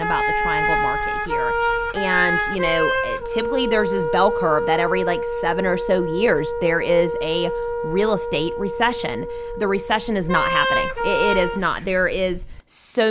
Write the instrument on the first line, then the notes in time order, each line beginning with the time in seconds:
oboe
0.00 G#4
1.28 A#4
1.94 G#4
2.57 C5
3.20 A#4
10.28 C5
10.96 A#4